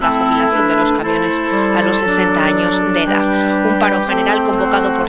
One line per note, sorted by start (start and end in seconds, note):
0.00 1.50 A3
0.00 0.51 C4
0.00 0.99 E4
0.00 0.50 A4
0.50 1.00 D4
0.50 1.01 B4
1.00 2.02 E4
1.00 3.05 A4
1.00 2.06 C5
1.50 2.01 G3
2.02 3.03 F#3
2.02 4.06 D4
2.02 3.07 D5
3.05 4.07 G3
3.05 4.57 G4
3.05 4.06 B4
4.06 5.08 A3
4.06 5.07 C4
4.06 5.08 C5
4.57 5.07 F#4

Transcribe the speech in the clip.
la jubilación de los camiones a los 60 años de edad. Un paro general convocado por